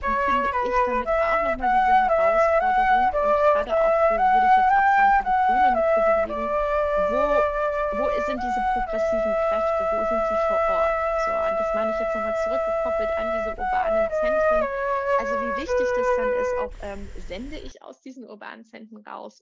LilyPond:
\new Staff \with { instrumentName = "flute" } { \time 4/4 \tempo 4 = 115 cis''4 b'4 e''4 fis''4 | e''4 fis''4 d''4 e''4 | fis''4 g''4 fis''4 e''4 | d''1 |
fis''4 e''2.~ | e''1~ | e''2 fis''8 e''8 dis''4 | cis''2 b'2 | }